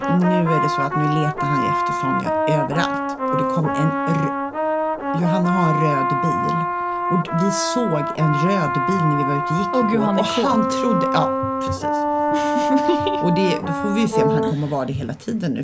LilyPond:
\new Staff \with { instrumentName = "trombone" } { \time 4/4 \tempo 4 = 132 cis'8 dis'8 f'4 fis'4 f'4~ | f'4 dis'4 cis'4 c'4 | cis'2 dis'4 cis'8 dis'8 | f'1 |
e'2 f'2~ | f'2 e'4 c'4~ | c'2 d'2~ | d'2 cis'4 a4 | }